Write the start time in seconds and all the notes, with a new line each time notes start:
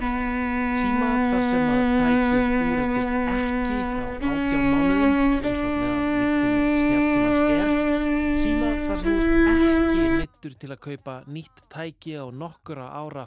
0.00 B3
4.21 C#4
5.42 D4
9.04 E4